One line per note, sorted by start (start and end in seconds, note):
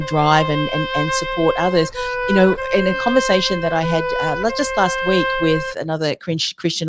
0.00 1.90 C5
1.94 2.56 B4
2.56 3.82 C5
3.82 4.45 B4
4.47 5.74 C5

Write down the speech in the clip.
drive and and and support others. You know, in a conversation that I had uh, just last week with another Christian